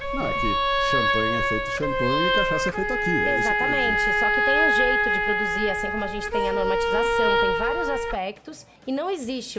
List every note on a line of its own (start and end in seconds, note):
0.00 1.81 C#5
1.81 2.71 C5
2.73 6.31 G#4
6.31 8.13 A#4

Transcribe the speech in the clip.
Não, é que champanhe é feito champanhe e cachaça é feito aqui. É Exatamente. Só que tem um jeito de produzir, assim como a gente tem a normatização, tem vários aspectos e não existe.